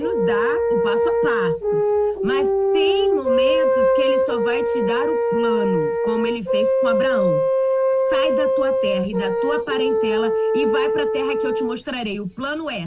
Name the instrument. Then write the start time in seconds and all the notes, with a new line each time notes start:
horn
0.00 A#4
1.61 G#4
2.16 G4
3.23 C5
4.28 A#4
6.45 C5
9.12 A#4
9.67 A4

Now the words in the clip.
nos dar o passo a passo. Mas tem momentos que ele só vai te dar o plano, como ele fez com Abraão. Sai da tua terra e da tua parentela e vai para a terra que eu te mostrarei. O plano é: